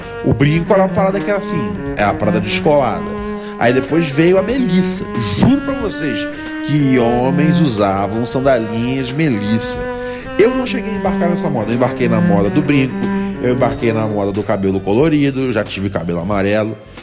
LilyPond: \new Staff \with { instrumentName = "cello" } { \time 4/4 \tempo 4 = 135 ais4 gis8 fis8 f8 dis8 gis4 | cis8 dis8 f8 fis8 gis2~ | gis16 cis'8 c'8 ais8 gis8 fis4 gis8.~ | gis16 cis'4 d'4 dis'4 a8.~ |
a16 f4 ais2~ ais8.~ | ais4 b2 c'4 | g2 c4 f4 | fis8 d8 g4 cis4 d4 | }